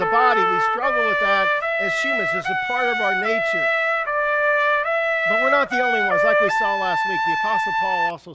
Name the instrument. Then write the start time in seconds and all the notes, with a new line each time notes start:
trumpet
0.00 A4
0.81 D5
1.61 E5
2.44 F#5
3.24 E5
4.05 D5
4.84 E5
5.70 F#5
6.10 D5
6.48 A5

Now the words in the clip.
a body. We struggle with that as humans. It's a part of our nature. But we're not the only ones. Like we saw last week, the Apostle Paul also